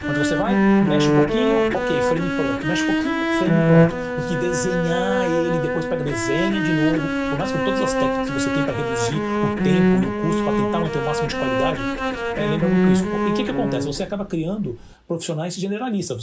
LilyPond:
\new Staff \with { instrumentName = "cello" } { \time 4/4 \tempo 4 = 138 d'4 g4 d4 a4 | b4 cis'4 dis'4 e'4 | e4 b2.~ | b2 e'4 dis'4 |
cis'4 c'2 cis'4 | ais4 gis4 fis4 gis4~ | gis4 ais4 c'4 cis'8 c'8 | ais8 gis8 fis4 gis4 cis4 | }